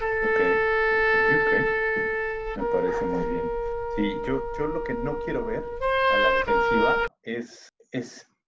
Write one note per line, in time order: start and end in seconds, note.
0.00 2.58 A4
2.58 5.80 A#4
5.80 6.45 C5
6.46 7.08 A#4